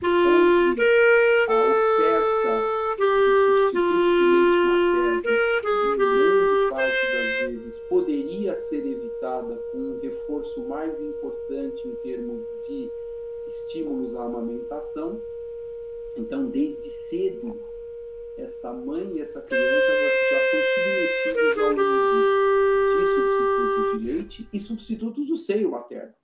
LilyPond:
\new Staff \with { instrumentName = "clarinet" } { \time 4/4 \tempo 4 = 80 f'4 ais'4 a'2 | g'4 f'2 ais'8 gis'8 | g'4 c''4 ais'2~ | ais'1~ |
ais'1~ | ais'1~ | ais'2 c''2~ | c''8 ais'16 gis'16 g'2. | }